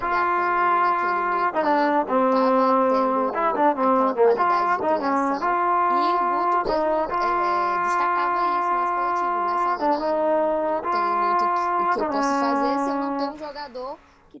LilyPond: \new Staff \with { instrumentName = "trombone" } { \time 4/4 \tempo 4 = 144 f'2.~ f'8. dis'16 | d'4 c'2. | e'8 d'8 c'4 ais8 f'4 dis'8 | cis'4 f'2. |
dis'4 f'2.~ | f'2.~ f'8 d'8 | dis'2 f'2~ | f'8. dis'16 cis'2. | }